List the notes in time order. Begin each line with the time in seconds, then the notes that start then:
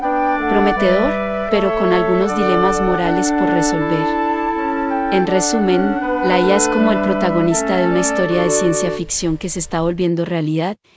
0.00 B3 D4 D5 G5
0.37 A3 F#5
0.74 G3 B4 E5
1.48 A3 A4 C#5
2.24 D3 D5 F#5
3.02 D4 A4
3.77 E4 A5
4.55 C#4
4.89 G5
5.25 D4 F#5
5.64 C#4
6.00 B3 B4
6.41 A3
6.75 G3 E5
7.50 A3 C#4 A4
7.89 D5
8.26 D3 F#4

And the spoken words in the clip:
Prometedor, pero con algunos dilemas morales por resolver. En resumen, la IA es como el protagonista de una historia de ciencia ficción que se está volviendo realidad,